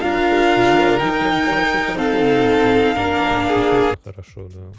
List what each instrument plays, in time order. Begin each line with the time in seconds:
0.00 cello D4, viola F4, violin A#4 F5
0.99 viola D#4, cello D#4, violin G5
1.96 viola C4, violin A4 F5
2.95 cello A#3, viola D4, violin A#4
3.47 violin G#4